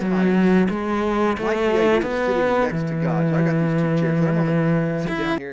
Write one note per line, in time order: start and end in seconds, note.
0.00 0.67 F#3
0.69 1.37 G#3
1.37 2.02 A3
2.02 2.69 B3
2.71 5.07 E3
5.08 5.38 E4